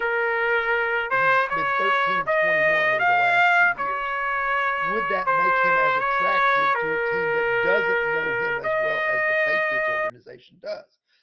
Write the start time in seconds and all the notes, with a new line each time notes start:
0.00 A#4
1.10 C5
1.49 C#5
2.26 D#5
2.99 F5
3.77 C#5
5.26 C5
6.00 C#5
6.75 A#4
8.62 D#5